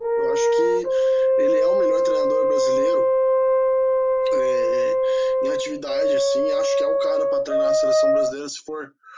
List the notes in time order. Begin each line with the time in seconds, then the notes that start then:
0.00 A#4
0.84 C5
5.85 C#5
7.47 D#5